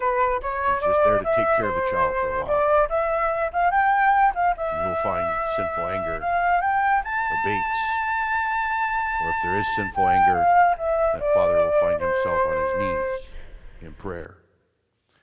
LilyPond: \new Staff \with { instrumentName = "flute" } { \time 4/4 \tempo 4 = 145 b'4 cis''4 d''4 e''4 | c''2 d''4 e''4~ | e''8 f''8 g''4. f''8 e''4~ | e''2. f''4 |
g''4 a''2.~ | a''1 | g''4 f''4 e''4 d''4~ | d''4 c''2. | }